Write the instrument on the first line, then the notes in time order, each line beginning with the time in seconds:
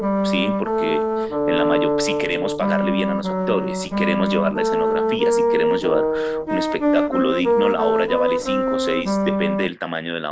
bassoon
0.00 G3
0.63 A3
1.29 D3
2.59 G3
3.22 F#3
3.90 G3
4.53 A3
5.18 A#3
5.80 D#3
6.46 D#4
6.79 D4
7.10 C4
7.43 A#3
7.76 A3
8.07 B3
8.44 C4
9.04 G3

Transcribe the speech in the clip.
¿Sí? Porque en la mayor, si queremos pagarle bien a los actores, si queremos llevar la escenografía, si queremos llevar un espectáculo digno, la obra ya vale 5 o 6, depende del tamaño de la